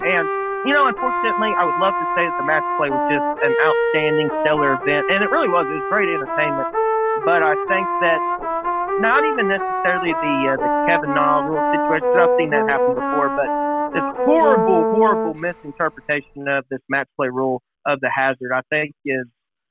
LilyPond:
\new Staff \with { instrumentName = "trombone" } { \time 4/4 \tempo 4 = 125 g'2 f'2~ | f'2 d'4 ais'4~ | ais'4 dis'8 f'8 g'2~ | g'4 e'4 a'4 g'4 |
f'4. e'8 f'8 g'8 a'8 g'8 | fis'4 e'4 d'4 cis'4 | d'4 b4 a8 b8 cis'4 | d'4 cis'8 b8 a2 | }